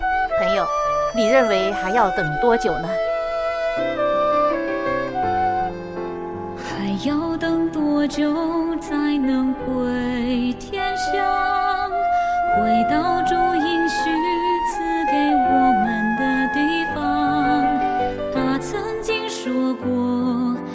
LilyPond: \new Staff \with { instrumentName = "flute" } { \time 4/4 \tempo 4 = 106 fis''8 e''8 d''4 e''4 fis''4~ | fis''4 e''2 d''4 | cis''4 fis''4 gis''2~ | gis''1~ |
gis''2. fis''4~ | fis''4 f''2 fis''4 | gis''4 ais''4 gis''4 fis''4 | gis''2 fis''2 | }